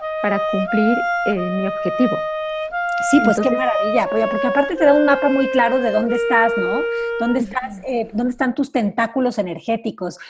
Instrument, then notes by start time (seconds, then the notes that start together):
clarinet
0.00 D#5
0.66 F5
1.35 D#5
2.70 F5
3.37 D#5
4.03 C#5
4.74 C5
6.06 A#4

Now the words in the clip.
para cumplir eh, mi objetivo. Sí, pues qué maravilla, porque aparte te da un mapa muy claro de dónde estás, ¿no? ¿Dónde estás, eh, dónde están tus tentáculos energéticos?